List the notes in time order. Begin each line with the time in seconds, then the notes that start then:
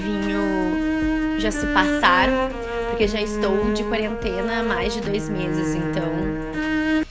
0.00 D#4
1.52 D4
2.02 C4
2.50 A#3
3.05 G#3
4.03 A#3
5.03 D#3
6.53 D#4